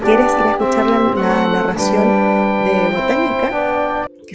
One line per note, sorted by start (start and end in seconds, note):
0.00 0.60 B3
0.00 0.58 D4
0.00 1.17 G4
0.00 0.59 D5
0.58 1.74 C4
0.58 1.17 C4
0.58 1.15 E5
1.15 1.75 A3
1.15 1.75 A4
1.15 1.74 F#5
1.75 2.93 G3
1.75 2.93 D4
1.75 2.92 B4
1.75 4.07 G5
2.93 3.50 C4
2.93 3.50 E4
2.93 3.52 C5
3.50 4.07 B3
3.50 4.07 D4
3.50 4.07 D5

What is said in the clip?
quieres ir a escuchar la, narración de botánica, que